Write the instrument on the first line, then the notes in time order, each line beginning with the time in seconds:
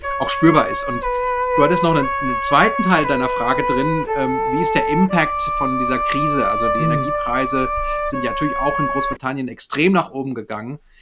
flute
0.02 C#5
1.02 B4
2.02 C#5
3.03 B4
4.06 A4
5.08 D5
8.12 C#5